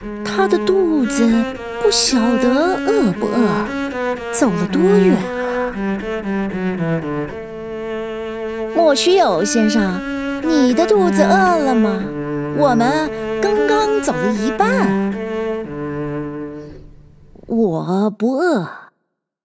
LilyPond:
\new Staff \with { instrumentName = "cello" } { \time 4/4 \tempo 4 = 115 gis2 cis'8 c'8 ais4 | c'4 cis'4 gis4 cis'8 b8 | ais8 gis8 fis4 b4 g8 a8 | g8 fis8 e8 d8 a2~ |
a2 d'4 cis'4 | b8 a8 g4 a4 d4~ | d4 a4 d'8 cis'8 b8 a8 | g4 a4 d2 | }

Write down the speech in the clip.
她的肚子不晓得饿不饿，走了多远啊？莫须有先生，你的肚子饿了吗？我们刚刚走了一半。我不饿。